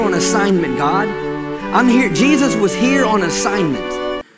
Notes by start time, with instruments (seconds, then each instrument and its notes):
0.00 cello F#3, viola A3, violin C#4 F#4
0.53 viola C#4, violin F#4 A4
0.83 cello E3
1.07 cello D3, viola D4
1.58 cello G3, violin G4 B4
2.10 cello F#3, viola E4, violin C#5
2.38 cello E3
2.62 cello F#3, viola D4, violin A4 D5
3.17 cello G3, violin G4 B4
3.46 cello A3
3.70 cello B3, violin F#4 D5